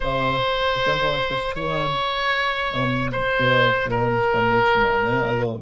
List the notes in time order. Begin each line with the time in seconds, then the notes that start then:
0.00 C5
1.55 C#5
3.12 C5
3.90 A#4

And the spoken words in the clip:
äh, ich danke euch fürs Zuhören. Ähm, wir, wir hören uns beim nächsten Mal. Ne? Also